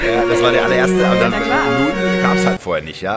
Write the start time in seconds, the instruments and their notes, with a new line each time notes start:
0.00 cello A#3, viola F4, violin A#4 C#5
0.62 cello F#3, viola F#4
0.94 violin C5 D#5
1.30 cello C#4, viola G#4, violin C#5 F5
1.91 cello F#3, viola A#4, violin F#5